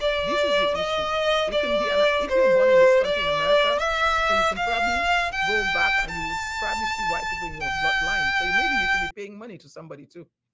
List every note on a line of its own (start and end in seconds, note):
0.00 0.75 D5
0.75 1.51 D#5
1.51 2.27 D5
2.29 3.04 C5
3.04 3.79 D5
3.79 4.55 E5
4.56 5.31 F5
5.31 6.07 G5
6.08 7.60 A5
7.60 9.11 G5